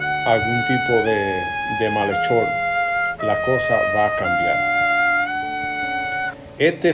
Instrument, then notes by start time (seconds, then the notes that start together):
trumpet
0.00 F#5
1.05 G#5
2.10 F5
3.19 D#5
4.23 F5
5.26 F#5